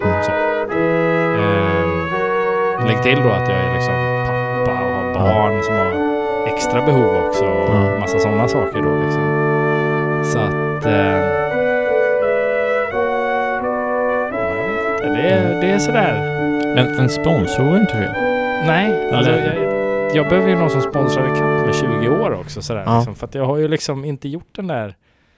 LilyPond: <<
  \new Staff \with { instrumentName = "trumpet" } { \time 4/4 \tempo 4 = 86 b'4 e''4 cis''2 | dis''2.~ dis''8 e''8~ | e''8 fis''2 e''4.~ | e''8 d''2. fis''8~ |
fis''4. e''4 fis''4 d''8~ | d''8 e''4 fis''2~ fis''8~ | fis''8 e''8 fis''4 g''4 fis''4 | e''2 d''2 | }
  \new Staff \with { instrumentName = "horn" } { \time 4/4 gis'8 ais'8 b'2 ais'4 | b'2.~ b'8 a'8~ | a'4. b'2 a'8 | g'8 fis'2. d''8~ |
d''2~ d''8 cis''4 b'8~ | b'8 a'2.~ a'8~ | a'2 b'4 fis'4 | b'4 a'8 g'8 fis'2 | }
  \new Staff \with { instrumentName = "trombone" } { \time 4/4 dis'4 gis'2 fis'4~ | fis'2.~ fis'8 e'8~ | e'8 d'2. cis'8~ | cis'8 a2. a'8~ |
a'8 b'2 fis'4.~ | fis'8 e'4 d'2~ d'8~ | d'1~ | d'4 cis'4 a2 | }
  \new Staff \with { instrumentName = "tuba" } { \time 4/4 gis4 e2 fis4 | b,2~ b,8 b4 cis'8~ | cis'8 d'8 cis'8 b8 a8 g4 a8~ | a8 d2. d'8 |
cis'8 b8 a8 gis4 ais4 b8~ | b8 cis'4 d'4 d4 d'8~ | d'4 cis'4 b4 a4 | g4 a4 d2 | }
>>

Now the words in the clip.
Mm. Så. Ehm, lägg till då att jag är liksom pappa och har barn som har extra behov också och Ja. en massa sådana saker då liksom. Så att ehm, Ja, jag vet inte. Det är, Mm. det är sådär. En, en sponsor vore inte fel. Nej, alltså jag, jag behöver ju någon som sponsrar ikapp med 20 år också sådär. Ja. Liksom, för jag har ju liksom inte gjort den där